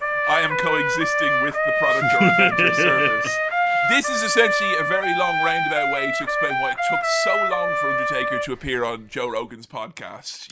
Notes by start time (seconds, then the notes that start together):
0.00 D5
0.50 B4
1.00 D5
1.53 D#5
2.01 F5
2.50 D5
3.25 D#5
3.50 F5
4.03 D5
5.01 G5
5.75 F5
5.97 E5
6.26 D5
6.49 G5
6.77 F5
7.02 E5
7.50 D5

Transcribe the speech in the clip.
I am coexisting with the product or event or service. This is essentially a very long roundabout way to explain why it took so long for Undertaker to appear on Joe Rogan's podcast.